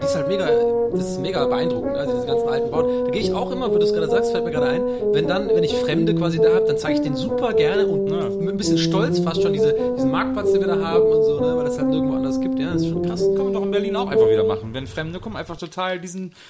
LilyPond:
\new Staff \with { instrumentName = "tuba" } { \time 4/4 \tempo 4 = 132 cis'4 ais4 fis4 b4 | cis'8 b8 ais4 b4 fis4 | gis4 ais4 b4 gis8 cis'8 | a8 b8 e4 a4 d'8 c'8 |
b8 a8 g2 e4 | f8 g8 a8 b8 c'4 g4 | a4 b4 c'2 | e8 f8 g2 a4 | }